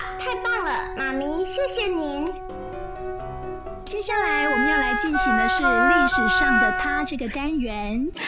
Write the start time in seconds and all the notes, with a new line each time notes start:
0.00 F#4
4.07 G#4
5.12 F#4
5.61 F4
6.10 F#4